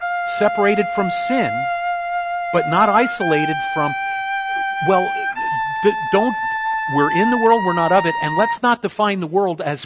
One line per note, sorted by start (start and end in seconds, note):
0.00 3.19 F5
3.19 5.34 G5
5.35 7.49 A5
7.49 8.56 A#5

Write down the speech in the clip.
Separated from sin, but not isolated from, well, don't, we're in the world, we're not of it, and let's not define the world as